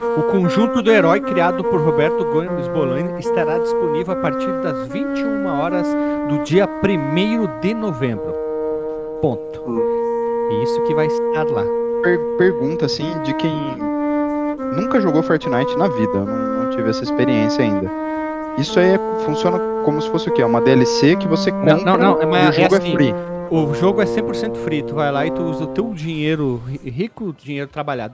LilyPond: \new Staff \with { instrumentName = "bassoon" } { \time 4/4 \tempo 4 = 74 ais8 c'8 cis'8 c'8 ais4 f4 | ais4 c'4 cis'4 d'4 | dis'2 dis2 | ais1 |
dis'4 d'4 c'4 b4 | c'4 d'4 dis'4 a4~ | a4 ais4 g4 dis4 | f4 ais,2 c4 | }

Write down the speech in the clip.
O conjunto do herói criado por Roberto Gomes Bolani estará disponível a partir das 21 horas do dia 1 de novembro. Ponto. Hum. E isso que vai estar lá. Per- pergunta, assim, de quem nunca jogou Fortnite na vida, eu não, não tive essa experiência ainda. Isso aí é- funciona como se fosse o quê? É uma DLC que você Não, compra não, não, é e uma- o jogo é é, assim, free. O jogo é 100% free, tu vai lá e tu usa o teu dinheiro, ri- rico dinheiro trabalhado.